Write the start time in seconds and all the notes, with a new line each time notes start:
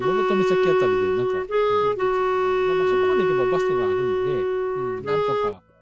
0.00 F#4
1.48 G#4
1.96 F#4
5.03 G#4